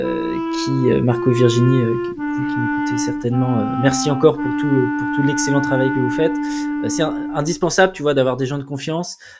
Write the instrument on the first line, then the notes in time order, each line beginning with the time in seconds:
clarinet
0.00 E4
1.07 F4
2.15 D4
3.28 C4
4.32 D4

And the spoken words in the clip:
qui, Marco Virginie, vous qui m'écoutez certainement, merci encore pour tout, pour tout l'excellent travail que vous faites. c'est indispensable, tu vois, d'avoir des gens de confiance.